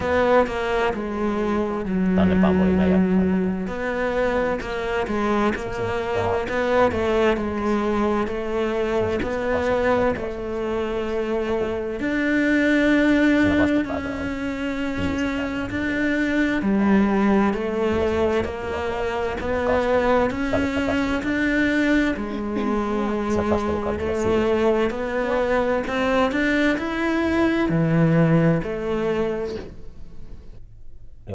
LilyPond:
\new Staff \with { instrumentName = "cello" } { \time 4/4 \tempo 4 = 65 b8 ais8 gis4 fis2 | b4 ais8 gis8 ais4 b8 a8 | gis4 a4 b4 a4~ | a4 d'2 cis'4~ |
cis'4 d'4 g4 a4 | ais4 b4 cis'4 d'4 | gis2 a4 b4 | c'8 d'8 e'4 e4 a4 | }